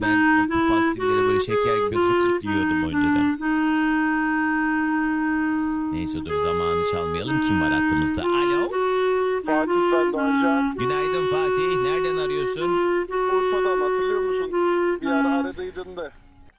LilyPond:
\new Staff \with { instrumentName = "clarinet" } { \time 4/4 \tempo 4 = 124 dis'4 e'4 fis'4 gis'4 | f'4 dis'4 d'4 dis'4~ | dis'1~ | dis'4 gis'2 dis'4~ |
dis'4 f'4 fis'4. dis'8 | f'4 cis'4~ cis'16 fis'4.~ fis'16~ | fis'2 f'4 fis'4~ | fis'2 f'4 cis'4 | }